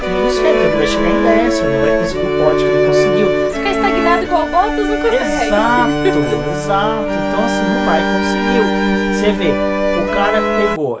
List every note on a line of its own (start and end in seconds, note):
0.00 0.35 B3
0.00 0.72 F#4
0.00 1.44 B4
0.00 1.41 D5
0.35 0.70 A3
0.72 1.42 G#3
0.72 2.11 E4
1.42 2.09 A3
1.42 7.05 A4
1.42 2.14 C#5
2.09 3.51 D3
2.09 3.52 F#4
2.09 3.52 D5
3.52 4.23 A3
3.52 4.23 C#4
3.52 4.23 E5
4.25 10.76 D4
4.25 5.66 D4
4.25 7.07 F#5
5.66 7.06 D3
7.05 10.06 G3
7.05 9.35 A#4
7.05 9.37 G5
9.35 10.76 B4
9.35 10.07 D5
10.07 10.76 G#3
10.07 10.76 E5